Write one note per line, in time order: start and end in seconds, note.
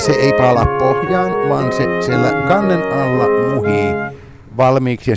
0.00 0.51 G#3
0.00 0.56 D#4
0.00 0.53 C5
0.00 0.54 D#5
0.54 1.05 C#3
0.54 1.05 F4
0.54 1.06 G#4
0.54 1.57 C#5
1.05 1.30 F#3
1.05 1.56 F#4
1.05 1.57 A#4
1.30 1.56 G#3
1.56 1.80 F#3
1.56 2.07 C4
1.56 2.60 G#4
1.56 2.08 D#5
1.80 2.06 F3
2.08 2.36 D#3
2.08 3.10 C#4
2.08 2.60 F5
2.38 2.60 C#3
2.60 3.12 F#3
2.60 3.10 A#4
2.60 3.62 D#5
3.10 3.64 G#3
3.10 3.60 C4
3.10 4.12 G#4
3.60 4.15 C#3
3.60 4.11 G#3
3.60 4.14 F5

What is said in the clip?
se ei pala pohjaan, vaan se siellä kannen alla muhii valmiiksi ja